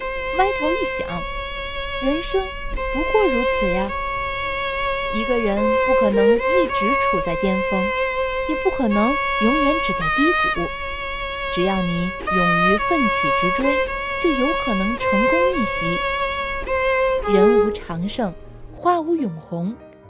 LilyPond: \new Staff \with { instrumentName = "viola" } { \time 4/4 \tempo 4 = 108 c''2 cis''2~ | cis''4 c''2 cis''4~ | cis''2 c''4 ais'8 c''8 | cis''4 c''2. |
cis''2 dis''4 cis''4~ | cis''2 dis''4 cis''4~ | cis''8 c''8 cis''2 c''4 | cis''2 c''4 gis'4 | }